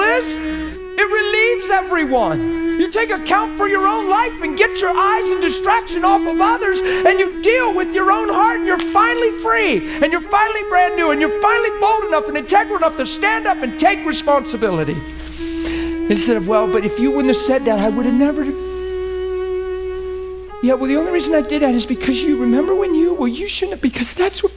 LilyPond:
\new Staff \with { instrumentName = "viola" } { \time 4/4 \tempo 4 = 82 dis'4 fis'2 e'4 | dis'2 fis'2 | e'4 fis'4 e'2~ | e'4 dis'4 gis'2~ |
gis'4 dis'2.~ | dis'4 e'4. fis'8 gis'4 | cis'4 fis'2. | gis'2 fis'2 | }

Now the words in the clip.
is? It relieves everyone. You take account for your own life and get your eyes and distraction off of others, and you deal with your own heart, and you're finally free, and you're finally brand new, and you're finally bold enough and integral enough to stand up and take responsibility. Instead of, well, but if you wouldn't have said that, I would have never yeah, well, the only reason I did that is because you remember when you, well, you shouldn't have, because that's what